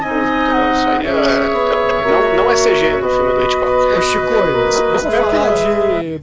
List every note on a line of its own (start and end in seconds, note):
0.00 1.02 C4
0.00 1.04 D#4
0.00 1.00 D#5
0.00 0.51 G#5
0.51 1.01 F#5
1.02 1.52 C#4
1.02 2.04 G#4
1.02 3.03 C#5
1.02 3.01 E5
1.52 2.02 B3
2.02 3.00 A#3
2.02 5.04 F#4
3.00 4.50 B3
3.00 6.01 B4
3.00 5.01 D#5
4.52 5.02 A#3
5.02 6.01 G#3
5.02 6.01 G#4
5.02 6.01 E5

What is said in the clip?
curva, entendeu? Isso aí é. Não, não é CG no filme do Hitchcock. Ô, Chicoio, vamos Espero que falar de